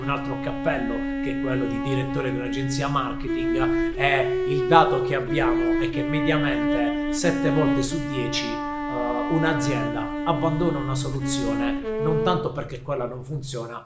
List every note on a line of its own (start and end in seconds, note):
0.00 3.27 C#4
3.27 3.93 E4
3.94 5.26 F#4
5.27 5.92 E4
5.92 7.21 D4
7.21 7.87 C#4
7.89 11.18 D4
11.19 11.83 C#4
11.83 12.49 A3